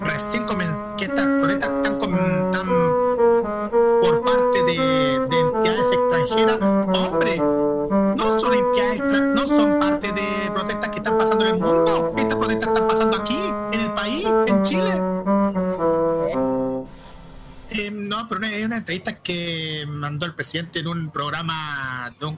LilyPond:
\new Staff \with { instrumentName = "bassoon" } { \time 4/4 \tempo 4 = 114 gis2 cis'4 cis4 | fis4 b4 ais8 gis8 ais4 | b4 c'4 b8 a8 b4 | a8 g8 fis8 e8 d4 g8 a8 |
b4 cis'4 d'4 gis4~ | gis4 a4 e4 a,4 | a4 gis2 a8 g8 | fis4 g8 fis8 e4 c4 | }